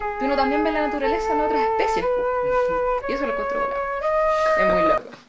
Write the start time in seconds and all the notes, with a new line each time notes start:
0.00 G#4
1.01 A4
2.00 B4
3.01 C#5
4.01 D#5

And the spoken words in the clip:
que uno también ve en la naturaleza en otras especies. Y eso lo encuentro volado. Es muy loco.